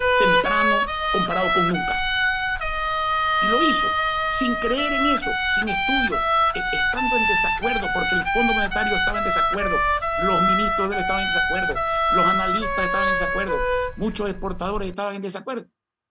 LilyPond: \new Staff \with { instrumentName = "oboe" } { \time 4/4 \tempo 4 = 138 b'4 cis''4 dis''4 e''4 | fis''2 dis''2~ | dis''2. e''4 | fis''4 g''4 e''4 fis''4 |
a''4. g''8 fis''4 g''4 | fis''4 e''4 d''4 e''4~ | e''4 fis''2 e''4~ | e''4 cis''2 b'4 | }